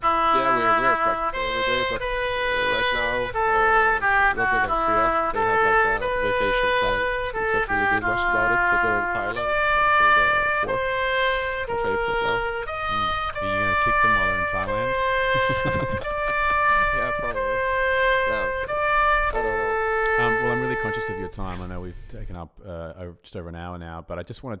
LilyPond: \new Staff \with { instrumentName = "oboe" } { \time 4/4 \tempo 4 = 90 e'2 c''4 b'4~ | b'4 a'4 g'8 fis'8 e'4 | a'4 b'2 a'8 g'8 | f'2 d''2 |
c''4. ais'4. dis''4 | d''2 c''2 | d''2 c''2 | d''4 a'2. | }